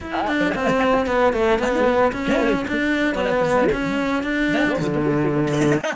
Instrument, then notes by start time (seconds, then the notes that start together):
cello
0.00 E4
0.27 D4
0.54 C4
1.06 B3
1.33 A3
1.59 B3
2.12 C#4
2.67 D4
3.14 B3
3.71 C#4
4.23 D4
4.80 D3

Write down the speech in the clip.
Ah, ¿verdad? Ah, no. ¿Qué? O la tercera. No. no, me toca mi segunda.